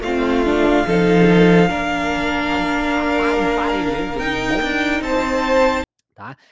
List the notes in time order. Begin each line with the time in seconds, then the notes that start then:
0.00 A3 C4 F4 F5
0.45 D4
0.86 F3 D#4 A4
1.68 A#3 D4 A#4
4.18 D#4 G5
4.61 D4
5.00 C4 C5 A5